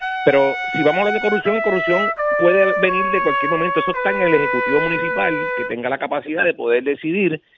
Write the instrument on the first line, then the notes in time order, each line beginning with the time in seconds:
trumpet
0.00 F#5
1.44 E5
2.17 D5
2.86 C#5
3.94 B4